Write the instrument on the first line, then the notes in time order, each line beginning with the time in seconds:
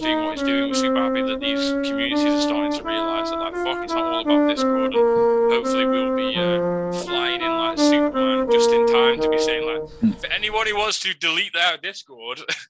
bassoon
0.00 D#4
0.35 C#4
0.69 C4
1.39 C#4
2.09 D4
2.84 E4
3.51 F4
3.87 E4
4.24 D4
4.55 C4
4.93 A#3
5.61 C4
6.34 F3
7.06 F4
7.39 E4
7.76 D4
8.12 C4
8.46 A#3
9.15 D#3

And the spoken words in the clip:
doing what he's doing. We're super happy that these communities are starting to realize that like fuck, it's not all about Discord, and hopefully we'll be uh, flying in like Superman just in time to be saying like, Hmm. if anyone who wants to delete their Discord,